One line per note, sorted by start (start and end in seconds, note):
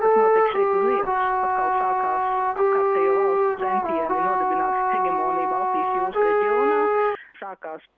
0.00 0.51 A4
0.53 1.04 G4
1.06 2.56 F#4
2.56 3.58 G4
3.58 3.84 F#4
3.84 4.09 E4
4.09 6.12 F#4
6.14 7.15 G#4